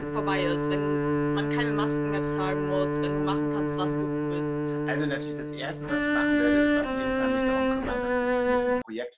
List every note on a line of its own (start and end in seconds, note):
0.00 5.88 D3
5.88 6.84 D4
6.84 7.82 C4
7.87 8.82 B3